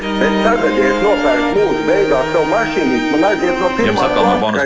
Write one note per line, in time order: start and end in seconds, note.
0.00 0.52 G3
0.00 1.04 D#4
0.00 0.53 A#4
0.00 0.53 D#5
0.53 1.03 G#3
0.53 1.07 C5
0.53 1.55 F5
1.03 1.56 A#3
1.03 1.55 D4
1.03 3.42 A#4
1.55 2.87 D#3
1.55 3.90 D#4
1.55 4.42 G5
2.89 3.39 D#4
3.39 3.91 C4
3.39 3.92 C5
3.92 4.42 B3
3.92 4.42 D4
3.92 4.42 D5